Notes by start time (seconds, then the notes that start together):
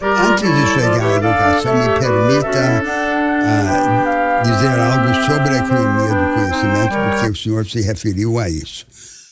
0.00 G3 G4 A#4 D5
0.16 F4
0.41 E4 A4 C#5
0.78 F3 F4 D5
0.99 E3 G4 C#5 E5
1.20 D3 A4 D5 F5
1.42 D4
1.64 A3 C#5 E5
1.82 G4
2.02 B3 F#4 B4 D5
2.25 G4
2.41 C#4 F#4 A4 E5
2.65 E4
2.80 D4 F#5
3.64 B3 G4 G5
4.05 F5
4.43 C4 E5
5.27 C3
5.67 C4 C5
6.05 B3 D4 G5
6.48 C4 D#4 C5
6.88 G3 A#4 C#5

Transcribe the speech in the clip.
Antes de chegar à educação, me permita uh, dizer algo sobre a economia do conhecimento, porque o senhor se referiu a isso.